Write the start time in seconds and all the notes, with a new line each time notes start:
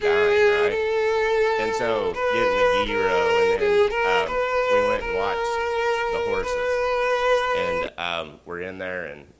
0.01 G#4
0.70 A4
2.14 B4
2.86 A#4
3.59 G#4
3.90 A#4
4.27 B4
5.00 A#4
6.43 B4